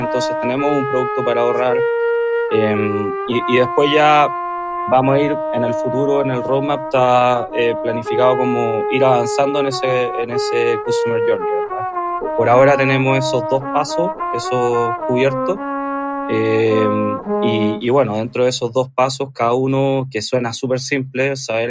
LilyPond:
\new Staff \with { instrumentName = "trombone" } { \time 4/4 \tempo 4 = 108 dis'4 gis'2 ais'4~ | ais'8 gis'8 g'4 f'2~ | f'4 dis'2.~ | dis'8 fis'4 dis'4 gis'4.~ |
gis'4. fis'4 gis'4 ais'8~ | ais'8 gis'8 fis'8 f'8 dis'8 cis'4 dis'8~ | dis'8 cis'8 dis'8 f'8 fis'8 f'8 dis'8 c'8 | cis'2 c'4 gis4 | }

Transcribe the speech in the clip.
Entonces tenemos un producto para ahorrar. Em, y, después ya vamos a ir en el futuro, en el roadmap está eh, planificado como ir avanzando en ese, en ese Customer Journey, ¿verdad? Por ahora tenemos esos dos pasos, esos cubiertos. Em, y, bueno, dentro de esos dos pasos, cada uno que suena súper simple, saber